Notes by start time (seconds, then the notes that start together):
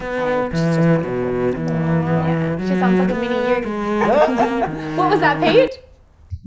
0.00 B3
0.51 E3
1.03 B2
1.55 E3
2.58 F#3
3.11 B3
3.63 G#3
4.13 A#3
4.66 D#3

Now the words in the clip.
and she's just beautiful. Yeah. She sounds like a mini you. what was that, Pete?